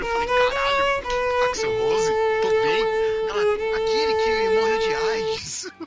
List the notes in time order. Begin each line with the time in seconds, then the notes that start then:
0.01 A#4
0.27 B4
0.49 C#5
1.04 B4
1.56 A4
3.32 G#4
3.58 A4